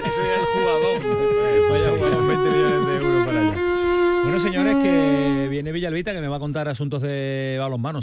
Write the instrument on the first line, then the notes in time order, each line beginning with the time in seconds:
violin
0.00 A#4
1.02 G#4
2.00 F#4
3.01 F4
3.29 D#4
3.54 F4
4.54 C#4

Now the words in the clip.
Ese era el jugadón. Vaya jugadón, 20 millones de euros para allá. Bueno, señores, que viene Villalbita que me va a contar asuntos de balonmano.